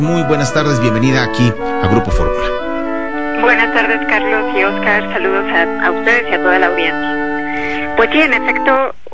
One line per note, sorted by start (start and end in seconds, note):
0.00 1.05 G#3
0.00 0.50 B3
0.00 1.02 B4
0.00 0.51 E5
0.50 1.53 E4
0.50 1.03 D5
1.02 1.56 A3
1.02 1.54 A4
1.02 1.57 C#5
1.54 2.06 A#3
1.54 2.06 C#4
1.54 2.06 C#5
1.54 2.07 F#5
2.06 2.57 B3
2.06 2.58 F#4
2.06 2.84 B4
2.06 2.58 D5
2.58 3.11 C#4
2.58 3.08 E4
2.58 3.10 E5
2.84 4.12 A4
3.08 5.15 D4
3.08 3.62 D4
3.08 4.13 F#5
3.62 4.13 C#4
4.12 4.65 B3
4.12 5.16 B4
4.12 4.39 G5
4.39 4.64 F#5
4.64 5.17 G3
4.64 6.20 E5
5.17 6.20 A3
5.17 6.20 C#4
5.17 8.77 A4
6.20 7.75 D3
6.20 8.27 D4
6.20 8.28 F#5
7.75 8.25 D4
8.25 8.77 C4
8.25 8.77 D#4
8.25 8.77 A5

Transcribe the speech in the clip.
Muy buenas tardes, bienvenida aquí a Grupo Fórmula. Buenas tardes, Carlos y Oscar. Saludos a, ustedes y a toda la audiencia. Pues sí, en efecto,